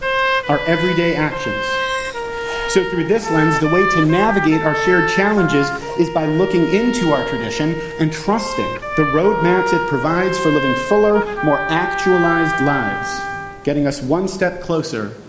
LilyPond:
\new Staff \with { instrumentName = "oboe" } { \time 4/4 \tempo 4 = 140 c''4 b'2 c''4~ | c''4 ais'2~ ais'8 a'8~ | a'8 d''4 c''8 g'8 a'4.~ | a'8 f'4 ais'2~ ais'8~ |
ais'2.~ ais'8 c''8~ | c''8 d''4 ais'2 c''8~ | c''2 ais'16 gis'16 g'4.~ | g'1 | }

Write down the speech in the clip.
our everyday actions. So, through this lens, the way to navigate our shared challenges is by looking into our tradition and trusting the roadmaps it provides for living fuller, more actualized lives, getting us one step closer